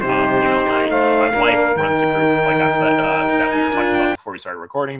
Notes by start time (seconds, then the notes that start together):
0.00 C3 D#4 G4 C5
0.43 C4
0.68 A#3
0.88 A3 C5 F5
1.31 A#3 D4 A#4
1.75 D#3 D#4 G5
3.29 D#4
3.51 G#5
3.72 D4 F4
3.94 G5